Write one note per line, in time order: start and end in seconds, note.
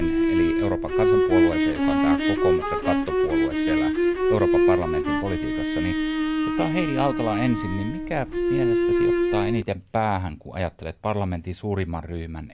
0.00 0.88 E4
0.89 1.29 F#4
1.29 1.51 E4
1.51 1.73 D#4
1.75 2.18 C#4
2.18 2.36 D#4
2.36 2.58 F#4
2.61 2.82 G#4
2.82 3.04 C#4
3.07 3.29 F#4
3.30 3.50 E4
3.50 3.94 D#4
3.95 4.15 F4
4.15 4.37 F#4
4.38 4.82 F4
4.83 5.04 F#4
5.04 5.25 D4
5.25 8.32 D#4
8.32 9.62 F4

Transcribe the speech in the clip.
eli Euroopan kansanpuolueeseen, joka on tämä kokoomuksen kattopuolue siellä Euroopan parlamentin politiikassa, niin Otetaan Heidi Autala ensin, niin mikä mielestäsi ottaa eniten päähän, kun ajattelet parlamentin suurimman ryhmän